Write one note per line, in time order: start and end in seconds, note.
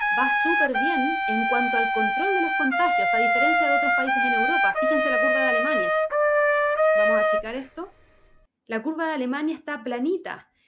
0.00 0.67 G#5
0.73 2.71 G5
2.71 4.05 F5
4.06 4.74 G5
4.74 6.09 D#5
6.10 6.76 D5
6.76 7.43 D#5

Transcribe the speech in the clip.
va súper bien en cuanto al control de los contagios, a diferencia de otros países en Europa. Fíjense la curva de Alemania. Vamos a achicar esto. La curva de Alemania está planita